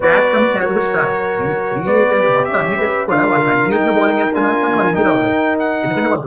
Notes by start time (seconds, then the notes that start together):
0.00 B3 F#4 B4 D5
0.60 F#3 A#4 C#5
1.85 B3 B4 D5
2.18 G4
2.44 C#4 C#5 E5
2.77 B4
3.07 D4 F4 A#4 F5
3.70 D#4 G5
4.32 D4 F4 G#5
4.92 D#4 G5
5.59 F#5
5.90 B4